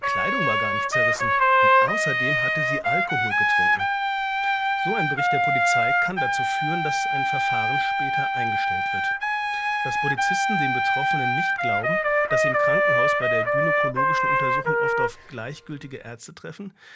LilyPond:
\new Staff \with { instrumentName = "trumpet" } { \time 4/4 \tempo 4 = 127 cis''2 dis''8 cis''8 c''4 | dis''2 f''8 fis''8 gis''4 | g''2. f''4~ | f''4 g''2.~ |
g''2.~ g''8 gis''8~ | gis''4. g''2~ g''8~ | g''8 f''8 dis''8 d''8 dis''8 d''4. | dis''8 d''4 c''4. ais'4 | }